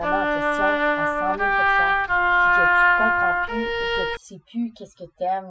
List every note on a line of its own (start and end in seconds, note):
0.02 1.38 D4
1.38 2.07 G4
2.08 3.47 F4
3.47 4.17 A#4